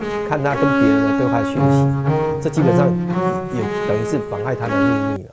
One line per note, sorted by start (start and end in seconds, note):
0.00 0.52 G#3
0.53 1.57 C#4
1.57 2.07 C#3
2.07 2.59 D#3
2.60 3.12 F3
3.13 3.61 F#3
3.61 4.64 G#3
4.68 5.16 C#4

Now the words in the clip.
看他跟别人的对话讯息，这基本上也也等于是妨碍他的秘密了。